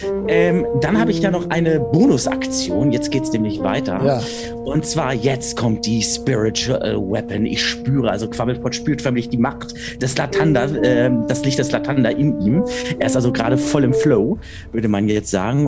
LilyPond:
\new Staff \with { instrumentName = "tuba" } { \time 4/4 \tempo 4 = 134 g8 a8 ais4 e4 f4 | ais4 c'4 d'4 dis'4 | c'4 ais2.~ | ais1~ |
ais1~ | ais2. g4 | d'1 | b4 c'4 d'4 a4 | }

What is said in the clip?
Ähm, dann habe ich ja noch eine Bonusaktion. Jetzt geht's nämlich weiter. Ja. Und zwar jetzt kommt die Spiritual Weapon. Ich spüre, also Quabbelpot spürt förmlich die Macht des Latanda, ähm, das Licht des Latanda in ihm. Er ist also gerade voll im Flow, würde man jetzt sagen.